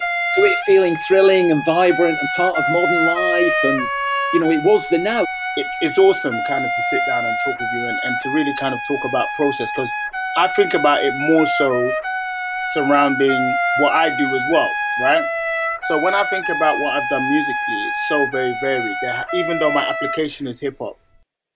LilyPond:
\new Staff \with { instrumentName = "trumpet" } { \time 4/4 \tempo 4 = 95 f''4 gis''2 fis''4 | f''4 dis''4 cis''4 fis''4~ | fis''2 f''2 | fis''4 gis''2. |
fis''2 f''8 dis''8 fis''4~ | fis''4 f''4 fis''4 gis''4 | e''4 fis''4 gis''2~ | gis''4 fis''4. e''4. | }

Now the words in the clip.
to it feeling thrilling and vibrant and part of modern life. And, you know, it was the now. It's, it's awesome kind of to sit down and talk with you and, and to really kind of talk about process because I think about it more so surrounding what I do as well, right? So when I think about what I've done musically, it's so very varied. Even though my application is hip hop,